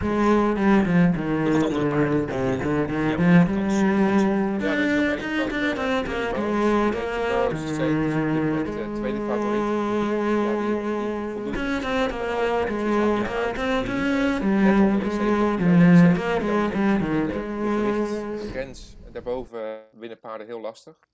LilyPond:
\new Staff \with { instrumentName = "cello" } { \time 4/4 \tempo 4 = 104 gis4 g8 f8 dis4 d4 | c8 d8 dis8 f8 g2 | d'4 dis'8 d'8 c'8 ais8 gis4 | ais4 dis2 gis4~ |
gis1 | cis'8 c'8 ais4 gis4 ais8 c'8 | cis'4 g4 gis4 f4 | ais8 gis8 g8 dis8 gis2 | }